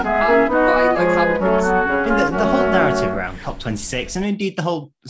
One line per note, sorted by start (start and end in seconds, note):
0.00 0.25 G#3
0.00 0.23 B3
0.00 0.49 G#4
0.00 0.51 E5
0.25 0.47 A#3
0.25 0.47 C#4
0.47 0.92 B3
0.47 0.70 D#4
0.47 0.94 F#4
0.47 0.96 D#5
0.74 0.96 B3
0.94 1.39 F3
0.94 1.42 G#3
0.94 1.39 G#4
0.94 1.19 C#5
1.20 1.42 B4
1.39 1.85 F#3
1.39 1.64 A3
1.39 1.62 C#4
1.39 1.87 A4
1.62 1.85 B3
1.62 2.07 F#4
1.85 2.32 C#3
1.85 2.31 C#4
1.85 2.30 G#4
2.08 2.30 F4
2.30 3.23 F#2
2.30 3.24 A3
2.30 3.21 C#4
2.30 3.21 F#4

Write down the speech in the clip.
um, by low carbon routes? I mean, the, the whole narrative around COP26 and indeed the whole